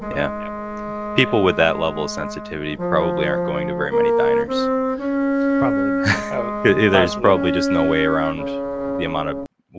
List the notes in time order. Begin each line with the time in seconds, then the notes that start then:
0.00 G#3
2.78 F3
3.90 A#3
4.46 C4
4.97 C#4
6.11 G#3
7.23 C#4
8.35 C#3